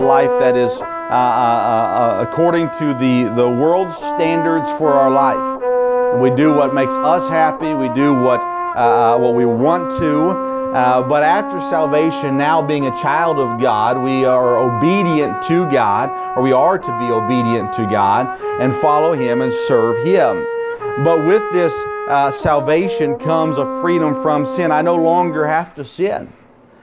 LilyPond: \new Staff \with { instrumentName = "trombone" } { \time 4/4 \tempo 4 = 75 b4 e'2.~ | e'4 d'4 c'4 b4 | c'4. dis'8 f'4 ais4 | c'2 cis'2 |
f'4 fis'4 f'4 fis'4~ | fis'4 f'4 fis'4 gis'4 | ais'2 gis'2 | dis'8 ais8 c'2. | }